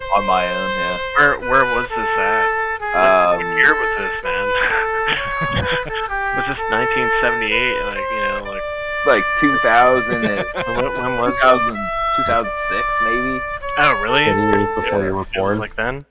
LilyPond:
\new Staff \with { instrumentName = "oboe" } { \time 4/4 \tempo 4 = 128 c''2. b'4 | a'2 gis'4 a'4~ | a'4 b'4 a'4 cis''4 | b'8 a'8 g'4 a'2 |
b'4 c''4 d''2~ | d''2~ d''8 c''8 b'4 | cis''8 d''8 e''4. d''4.~ | d''4 cis''4 a'2 | }